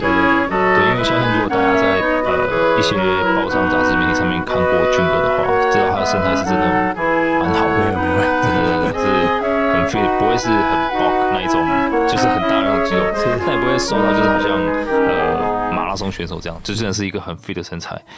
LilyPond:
<<
  \new Staff \with { instrumentName = "flute" } { \time 4/4 \tempo 4 = 121 cis''4 dis''4 e''8 gis''8 fis''8 e''8 | dis''4 cis''4. b'4.~ | b'4 dis''4 e''4 fis''4 | e''4 fis''4 gis''4 fis''4~ |
fis''2 gis''4 e''4 | fis''4 gis''4 fis''4 gis''4 | fis''4 e''4 dis''4 cis''4 | dis''4 b'4 ais'8 gis'4. | }
  \new Staff \with { instrumentName = "oboe" } { \time 4/4 gis'4 a'4 b'4 cis''4~ | cis''8 b'4. ais'4 fis'4~ | fis'4 b'2 cis''4 | b'4 a'4 gis'4 cis''4 |
b'2 dis''4 cis''4 | b'2.~ b'8 e''8 | cis''8 dis''4 cis''4 c''8 gis'4 | ais'4. gis'8 g'4 dis'4 | }
  \new Staff \with { instrumentName = "clarinet" } { \time 4/4 e'4 fis'4 e'8 dis'8 cis'4 | dis'8 fis'8 gis'4 fis'8 e'8 dis'4~ | dis'4 fis'2. | b8 cis'8 dis'4 e'2 |
dis'2 gis'2 | fis'4 e'4 fis'4 e'4~ | e'8 dis'8 e'8 gis'8 a'8 gis'16 fis'16 f'4 | dis'2 cis'8 b4. | }
  \new Staff \with { instrumentName = "bassoon" } { \time 4/4 cis'4 fis4 gis4 ais4 | b4 e4 fis4 b,4~ | b,4 b2 ais4 | gis4 fis4 e4 a4 |
b2 c'4 cis'4 | dis'4 e'4 dis'4 e'8 cis'8 | ais8 c'8 cis'4 fis8 gis8 cis4 | g4 gis4 dis4 gis,4 | }
>>